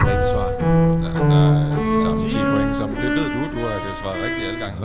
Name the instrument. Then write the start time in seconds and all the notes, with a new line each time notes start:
double bass
0.02 B3
0.60 E3
1.18 D3
1.75 A3
2.32 C#4
2.95 D4
3.53 D#4
4.11 E4